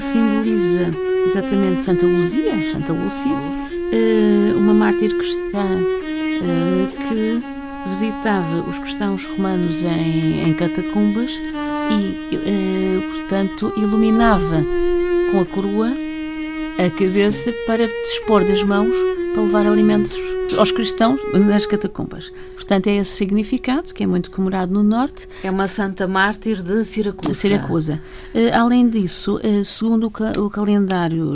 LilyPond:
\new Staff \with { instrumentName = "viola" } { \time 4/4 \tempo 4 = 65 cis'8 f'8 fis'8 c'8 f'8 dis'8 cis'4 | f'2 fis'8 dis'8 c'8 cis'16 dis'16 | cis'2 dis'2~ | dis'8 d'8 dis'4.~ dis'16 g'4 f'16~ |
f'8. dis'2 ais'4 gis'16~ | gis'16 fis'8 f'4 fis'4 gis'4 fis'16~ | fis'1~ | fis'1 | }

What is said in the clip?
simboliza exatamente Santa Luzia, Santa Lúcia, uma mártir cristã que visitava os cristãos romanos em, catacumbas e, portanto, iluminava com a coroa a cabeça Sim. para dispor das mãos para levar alimentos aos cristãos nas catacumbas. Portanto, é esse significado, que é muito comemorado no Norte. É uma santa mártir de Siracusa. De Siracusa. Uh, além disso, uh, segundo o, ca o, calendário